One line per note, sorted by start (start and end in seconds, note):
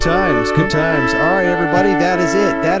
0.00 0.69 D4
0.00 0.68 F#4
0.00 2.78 A4
0.00 0.68 D5
0.69 1.39 C#4
0.69 1.40 E4
0.69 1.40 E5
1.41 2.09 D4
1.41 2.08 D4
1.41 2.11 F#5
2.08 2.78 C#4
2.08 2.78 E4
2.08 2.78 E5